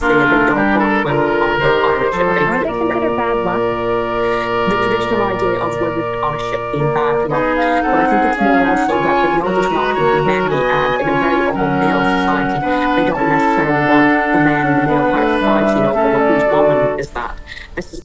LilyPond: <<
  \new Staff \with { instrumentName = "flute" } { \time 4/4 \tempo 4 = 113 ais'2. c''4~ | c''4 d''2.~ | d''1~ | d''4.~ d''16 dis''8 f''8 fis''4 f''16~ |
f''16 fis''8 gis''4 ais''2 gis''16~ | gis''4.~ gis''16 fis''2~ fis''16~ | fis''8. a''4 fis''2~ fis''16~ | fis''4 e''4. d''4. | }
  \new Staff \with { instrumentName = "oboe" } { \time 4/4 f'4 g'8 a'8 ais'2 | a'4 ais'2.~ | ais'1~ | ais'4.~ ais'16 gis'4 a'8 gis'8.~ |
gis'8. cis''4 ais'8 b'8 cis''8 ais'8 dis''16~ | dis''8. cis''4 ais'2 b'16~ | b'8. a'2.~ a'16 | b'2 a'2 | }
  \new Staff \with { instrumentName = "clarinet" } { \time 4/4 d'2 f'4 g'4 | f'1~ | f'1~ | f'4.~ f'16 dis'2 cis'16~ |
cis'16 dis'8 f'4 fis'2~ fis'16~ | fis'8. f'4 cis'2 d'16~ | d'8. e'4 d'2~ d'16~ | d'2 cis'4 fis'4 | }
  \new Staff \with { instrumentName = "bassoon" } { \time 4/4 ais8 a8 g4 d4 dis4 | f4 ais,2.~ | ais,1~ | ais,8. ais4 b4 c'4 cis'16~ |
cis'8. cis4 fis8 gis8 ais8 fis8 b16~ | b8. cis'4 fis2 b16~ | b8. cis'4 d'4.~ d'16 cis'8 | b8 a8 g4 a4 d4 | }
>>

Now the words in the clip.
say they don't want women on their pirate ship. Are, are they considered bad luck? The traditional idea of women on a ship being bad luck. But I think it's more also that they know there's not going to be many, and in a very all male society, they don't necessarily want the men, the male parts, fighting over, well, whose woman is that? This is